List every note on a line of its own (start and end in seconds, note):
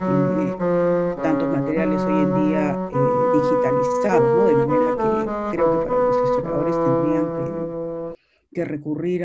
0.00 0.56 F#3
0.59 1.15 F3
1.15 1.73 C#3
1.75 2.91 F#3
2.91 4.08 B3
4.10 4.67 A#3
4.67 4.96 B3
4.96 5.25 A3
5.25 5.54 G#3
5.56 5.85 E3
5.87 6.42 B3
6.42 8.15 E3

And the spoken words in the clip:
tiene tantos materiales hoy en día eh, digitalizados, ¿no? De manera que creo que para los historiadores tendrían que, recurrir